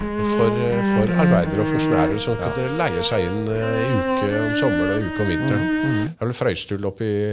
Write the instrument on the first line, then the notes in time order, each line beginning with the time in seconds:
cello
0.00 G#3
0.71 G3
1.07 F3
1.44 D#3
2.12 A#3
3.61 C4
4.30 D4
5.00 D#4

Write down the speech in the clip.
For, for arbeidere og funksjonærer som kunne leie seg inn eh, i uke om sommeren og i uke om vinteren. Det er vel Frøystul oppi,